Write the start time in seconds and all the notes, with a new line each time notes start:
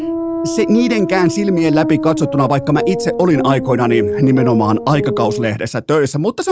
0.00 E4
1.64 D#4
2.18 C#4
2.73 A#3
3.32 C4
3.83 G#3
4.34 A#3
4.93 G#3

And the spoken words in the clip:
se, niidenkään silmien läpi katsottuna, vaikka mä itse olin aikoinani nimenomaan aikakauslehdessä töissä, mutta se